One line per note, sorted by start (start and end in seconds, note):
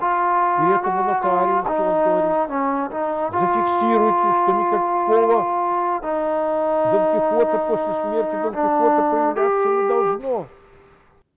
0.00 0.82 F4
0.82 1.21 F#4
1.21 1.63 F4
1.67 2.48 D#4
2.48 2.90 C#4
2.90 3.32 D#4
3.32 6.02 F4
6.02 8.52 D#4
8.53 9.36 D4
9.36 10.19 G4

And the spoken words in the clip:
И этому нотариусу он говорит, зафиксируйте, что никакого Дон Кихота после смерти Дон Кихота появляться не должно.